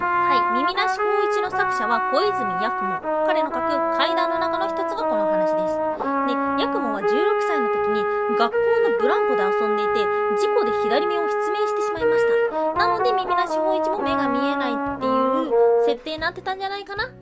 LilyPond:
\new Staff \with { instrumentName = "trombone" } { \time 4/4 \tempo 4 = 120 f'4. fis'8 gis'4 fis'4~ | fis'2 dis'4 e'4~ | e'2 dis'2 | cis'2 gis'2~ |
gis'4 ais'4 gis'2~ | gis'1 | ais'4 dis'8 f'8 fis'8 f'8 dis'4 | cis'2 c'4 ais4 | }